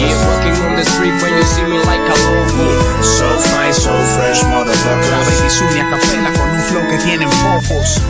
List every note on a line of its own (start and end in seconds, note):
0.00 1.25 F#3
0.00 0.61 A3
0.00 0.81 C#4
0.00 0.60 F#4
0.63 0.84 B3
0.63 0.84 G#4
0.84 1.26 C#4
0.84 1.05 F#4
0.84 1.30 A4
1.07 1.49 A4
1.27 1.68 E3
1.27 4.23 E4
1.27 1.69 B4
1.49 1.68 G#4
1.68 2.53 A3
1.68 2.53 A4
1.68 2.53 C#5
2.53 2.96 G#3
2.53 2.95 B4
2.53 2.96 B4
2.96 3.16 A3
2.96 3.39 A4
2.96 3.17 C#5
3.16 3.37 B3
3.16 3.34 D#5
3.34 3.60 C#4
3.34 3.81 G#4
3.34 3.76 E5
3.62 3.81 B3
3.81 4.23 A3
3.81 4.23 C#5
3.81 4.64 F#5
4.23 4.62 B3
4.23 4.64 D#4
4.23 7.16 B4
4.62 6.31 E3
4.62 7.60 E4
4.62 7.18 G#5
6.34 6.76 E4
6.76 7.18 D#4
7.16 7.60 C#4
7.16 7.58 C#5
7.16 7.60 A5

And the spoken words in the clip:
Yeah, walking on the street when you see me like a loco. So fine, so fresh, motherfuckers. La baby Suni a capela con un flow que tienen pocos.